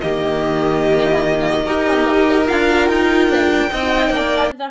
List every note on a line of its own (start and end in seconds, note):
0.00 1.67 D#3
0.00 1.64 A#3
0.00 1.65 G4
0.00 2.47 D#5
1.64 2.49 D#4
1.64 2.46 G4
1.64 3.70 A#4
2.46 2.88 D4
2.46 3.69 F4
2.46 2.88 F5
2.88 3.28 D#4
2.88 4.52 G5
3.28 3.69 D4
3.70 4.09 C4
3.70 4.52 D#4
3.70 4.11 D#5
4.09 4.51 A#3
4.09 4.52 D5